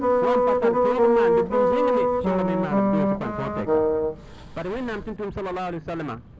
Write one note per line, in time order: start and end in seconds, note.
0.00 0.60 B3
0.60 0.72 A#3
0.72 0.96 B3
0.96 1.44 A#3
1.49 2.22 B3
2.23 2.69 F#3
2.69 3.18 G3
3.20 3.65 G#3
3.65 4.14 D#3